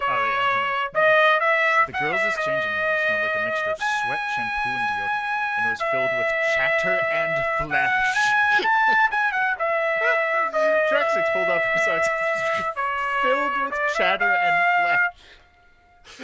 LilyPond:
\new Staff \with { instrumentName = "trumpet" } { \time 4/4 \tempo 4 = 127 cis''2 dis''4 e''4 | fis''8 e''8 dis''2. | gis''1~ | gis''16 e''2.~ e''8.~ |
e''16 fis''4 gis''4 a''4 gis''8 fis''16~ | fis''16 e''2 dis''4 e''8.~ | e''2. cis''4~ | cis''4 d''8 e''8 f''2 | }